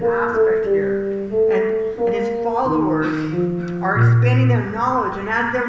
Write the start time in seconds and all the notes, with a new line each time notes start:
0.00 A#3
0.34 A3
0.64 G3
1.30 A3
1.97 A#3
2.65 D#3
3.32 F3
3.95 A#2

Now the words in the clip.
aspect here. And, and his followers are expanding their knowledge, and as their